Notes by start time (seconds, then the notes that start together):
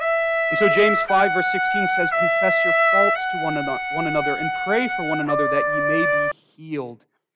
0.00 E5
1.08 F#5
2.11 E5
3.15 F#5
5.27 D5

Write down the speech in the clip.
And so James 5 verse 16 says, confess your faults to one another and pray for one another that ye may be healed.